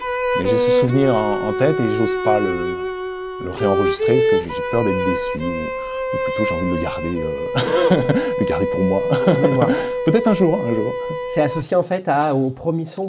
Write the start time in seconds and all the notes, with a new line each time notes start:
0.00 B4
0.44 B3
0.88 F#4
3.57 G4
3.99 A4
4.48 B4
5.38 C5
7.14 B4